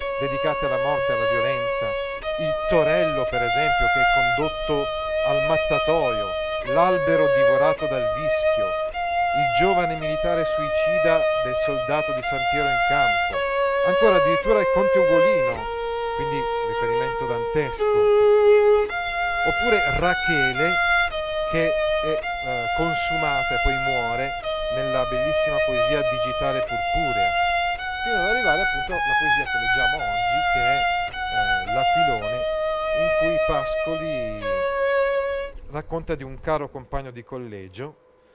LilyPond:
\new Staff \with { instrumentName = "violin" } { \time 4/4 \tempo 4 = 54 cis''2 dis''4 f''4 | dis''2 cis''4 dis''4 | f''4 dis''2 f''4 | cis''4 c''4 ais'2 |
gis'4 f''4 fis''8 f''8 dis''4 | f''2 dis''2 | f''4 fis''4 gis''8 fis''8 f''4 | fis''8 f''8 dis''2 cis''4 | }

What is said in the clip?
dedicate alla morte e alla violenza, il torello per esempio che è condotto al mattatoio, l'albero divorato dal vischio, il giovane militare suicida del soldato di San Piero in campo, ancora addirittura il conte Ugolino, quindi riferimento dantesco, oppure Rachele che è eh, consumata e poi muore nella bellissima poesia digitale purpurea. fino ad arrivare appunto alla poesia che leggiamo oggi, che è eh, L'Aquilone, in cui Pascoli racconta di un caro compagno di collegio